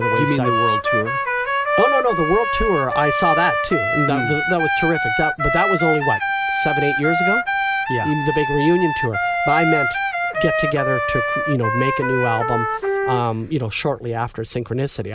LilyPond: \new Staff \with { instrumentName = "trumpet" } { \time 4/4 \tempo 4 = 145 b'4 cis''4 d''8 cis''8 b'8 cis''8 | d''4 cis''2 d''4~ | d''4 e''4 fis''4 g''4 | fis''4 e''4 f''8 a''8 g''4~ |
g''4 f''4 g''4 a''4~ | a''2 f''2 | g''8 f''8 dis''4 d''2 | c''4 b'4 a'4 g'4 | }